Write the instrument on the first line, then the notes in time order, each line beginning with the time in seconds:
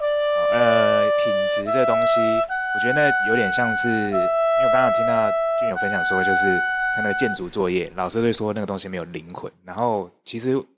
clarinet
0.00 D5
1.65 E5
2.47 F#5
4.11 E5
5.74 F#5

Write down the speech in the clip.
好，呃，品质这东西，我觉得那有点像是，因为我刚刚听到俊友分享说，就是他那个建筑作业，老师会说那个东西没有灵魂，然后其实。